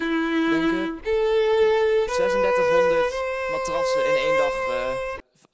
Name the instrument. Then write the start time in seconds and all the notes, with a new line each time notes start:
violin
0.00 E4
1.04 A4
2.08 B4
3.11 C5